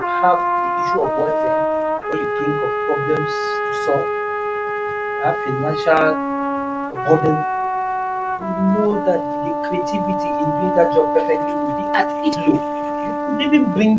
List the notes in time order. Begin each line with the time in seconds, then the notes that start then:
0.00 F4
1.03 D#4
2.02 G#4
5.96 C#4
6.95 F#4
8.40 E4
8.91 D4